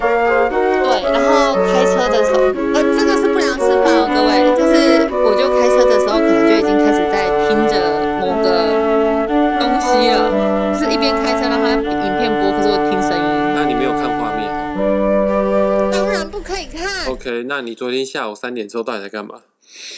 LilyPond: <<
  \new Staff \with { instrumentName = "flute" } { \time 4/4 \tempo 4 = 118 f''4 fis''4 e''4 dis''4~ | dis''4 cis''2 fis''4~ | fis''4 e''4 d''2 | e''4 fis''2.~ |
fis''16 e''2 fis''4.~ fis''16~ | fis''16 e''2. fis''8.~ | fis''1~ | fis''4 d''2. | }
  \new Staff \with { instrumentName = "horn" } { \time 4/4 cis''8 c''8 ais'8 c''8 cis''2 | c''4 gis'2 cis''4 | b'4. ais'8 b'2 | a'1~ |
a'2.~ a'16 b'8.~ | b'4~ b'16 a'2~ a'8.~ | a'1~ | a'4 b'2. | }
  \new Staff \with { instrumentName = "viola" } { \time 4/4 ais'8 gis'8 fis'4 gis'4 a'4 | gis'8 fis'8 e'2 fis'8 e'8 | d'4 e'4 fis'2 | e'4 d'2.~ |
d'16 cis'2 d'4.~ d'16~ | d'4~ d'16 cis'2 d'8.~ | d'1~ | d'2 g'2 | }
  \new Staff \with { instrumentName = "bassoon" } { \time 4/4 ais4 dis'4 cis'4 fis4 | gis4 cis'2 ais4 | b4 cis'4 b2 | cis'4 d'4 d2~ |
d16 a2 d'8 cis'8 b8 a16~ | a16 g4 a2 d8.~ | d1~ | d4 g2. | }
>>